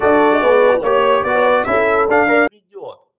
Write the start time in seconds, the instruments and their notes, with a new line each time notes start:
0.00 tuba D4, trombone F#4, horn A4, trumpet D5
0.40 tuba B3, horn B4
0.81 tuba A#3, trombone G4, trumpet C#5, horn C#5
1.23 tuba B3, trombone F#4, horn B4, trumpet D5
1.64 tuba C#4, trombone E4, horn A4, trumpet E5
2.08 tuba D4, trombone D4, trumpet F5
2.28 trombone A#4, horn D5